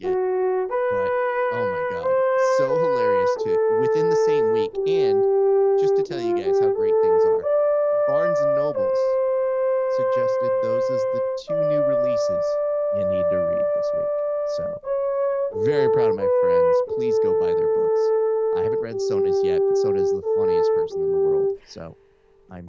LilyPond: \new Staff \with { instrumentName = "horn" } { \time 4/4 \tempo 4 = 89 fis'4 b'2 c''4 | b'4 a'2 g'4~ | g'4 f'8 g'8 a'4 d''4~ | d''4 c''2.~ |
c''4 d''2.~ | d''2 cis''4 a'4 | b'4 a'2. | g'2 a'4 g'4 | }